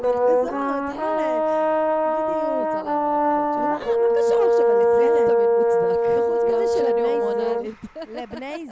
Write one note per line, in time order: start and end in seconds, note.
0.00 0.48 B3
0.48 0.96 C#4
0.97 2.84 D#4
2.84 3.79 D4
3.84 7.65 A#3